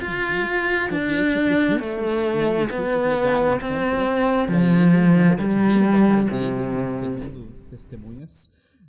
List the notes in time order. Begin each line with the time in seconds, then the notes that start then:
0.00 F4
0.90 D4
1.79 A3
2.70 B3
3.60 C4
4.48 F3
5.38 G3
6.30 C3